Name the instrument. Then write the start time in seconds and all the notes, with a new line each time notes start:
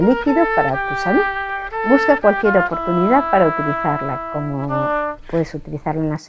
oboe
0.00 A#4
0.26 A4
0.72 G4
1.71 A4
2.22 G4
2.44 F4
2.71 E4
4.67 D4